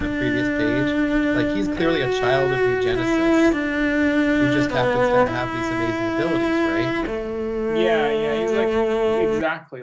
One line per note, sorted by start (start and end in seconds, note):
0.00 1.76 D4
1.78 2.95 F#4
2.95 3.52 E4
3.52 4.70 D4
4.70 5.27 B3
5.27 7.03 E4
7.06 9.41 A3